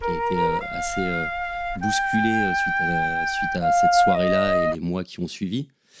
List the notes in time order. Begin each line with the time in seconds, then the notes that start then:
0.01 A#4
0.59 F5
1.80 G5
3.59 F5
4.14 D#5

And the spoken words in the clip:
qui a été euh, assez bousculé suite à, cette soirée-là et les mois qui ont suivi.